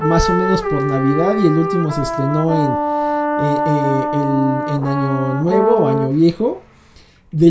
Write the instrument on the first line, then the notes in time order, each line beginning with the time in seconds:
trombone
0.00 A4
0.62 G4
1.88 E4
2.47 D4
4.84 C#4
5.48 A3